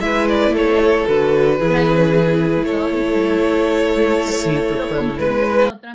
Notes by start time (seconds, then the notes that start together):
0.00 G#3 E4 B4 E5
0.28 D5
0.50 A3 A4 C#5
1.07 D3 F#4 B4
1.58 E3 E4 G#4
2.62 A3 A4 C#5
5.18 G#3 B4